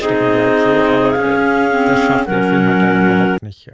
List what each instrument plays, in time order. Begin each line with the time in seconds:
0.00 cello C4, clarinet D#4 G#4 D#5
1.11 cello C#4, clarinet F5
1.17 clarinet C#4
1.70 clarinet C4
2.25 cello F#3, clarinet C#4 A#4 F#5